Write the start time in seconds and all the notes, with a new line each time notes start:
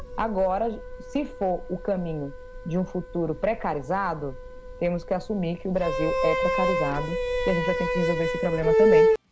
0.00 B4
5.81 C5
6.94 B4
8.62 A4